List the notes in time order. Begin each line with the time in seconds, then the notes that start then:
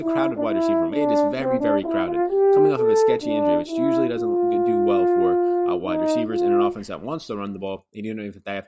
0.00 E4
0.36 D4
0.46 E4
0.91 D4
1.37 C4
1.59 D4
1.83 E4
2.06 F4
2.29 G4
2.74 A4
3.21 D4
3.67 E4
4.13 F4
5.83 D#4
6.29 F4